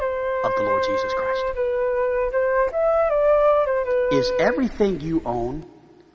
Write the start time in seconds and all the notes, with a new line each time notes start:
0.00 C5
1.54 B4
2.31 C5
2.71 E5
3.09 D5
3.65 C5
3.84 B4